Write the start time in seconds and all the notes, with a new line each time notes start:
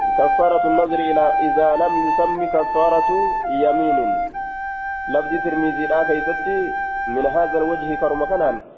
0.00 G5
0.42 F5
0.88 G5
1.72 A5
2.37 F5
2.58 A5
3.43 F5
4.32 G5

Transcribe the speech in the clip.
كفارة النظر إلى إذا لم يسمي كفارة يمين. لفظ ترمذي لا كيستي من هذا الوجه كرم كنان.